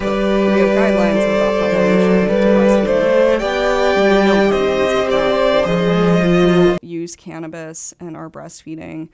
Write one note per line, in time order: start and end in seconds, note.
0.00 1.69 G3
0.00 1.10 G4
0.00 1.13 B4
0.00 3.38 D5
1.12 3.37 A4
1.12 2.27 C5
1.71 2.27 F#3
2.28 2.85 G3
2.28 2.85 B4
2.85 3.42 A3
2.85 3.39 C5
3.37 3.94 B3
3.37 5.63 G4
3.37 4.51 D5
3.37 4.51 G5
3.94 4.51 G3
4.51 5.64 C4
4.51 6.77 C5
4.51 5.07 D#5
5.10 5.65 D5
5.63 6.78 F3
5.63 6.19 G#4
5.63 6.78 D#5
6.23 6.78 F4